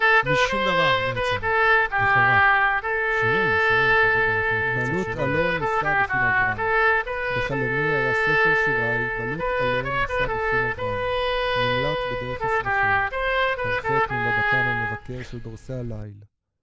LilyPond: \new Staff \with { instrumentName = "oboe" } { \time 4/4 \tempo 4 = 128 a'8 b'8 c''4. b'8 a'4 | g'2 a'2~ | a'2. b'4 | a'8 g'8 fis'4 a'4 b'4 |
a'1 | b'4 cis''8 b'8 a'4 b'4~ | b'2~ b'8 a'8 g'4 | c''4 b'8 a'8 gis'2 | }